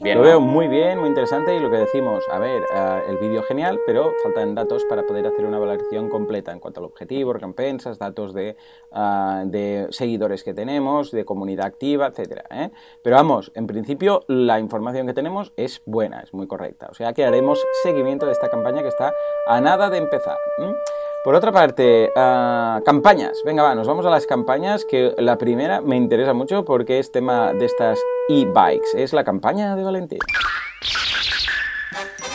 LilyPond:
\new Staff \with { instrumentName = "horn" } { \time 4/4 \tempo 4 = 66 dis'4 ais'4 c''2 | ais'4 gis'2 ais'4~ | ais'1~ | ais'1~ |
ais'2. c''4 | d''1 | cis''4 a'2.~ | a'2 b'4. a'8 | }